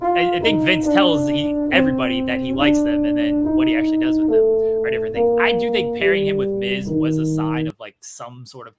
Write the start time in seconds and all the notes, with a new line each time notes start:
0.01 F4
0.42 D#4
0.85 D4
1.72 C4
2.59 D4
3.45 D#4
4.28 A3
5.14 A#3
6.00 G3
6.86 D#3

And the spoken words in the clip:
I, I, think Vince tells he everybody that he likes them, and then what he actually does with them are different things. I do think pairing him with Miz was a sign of like some sort of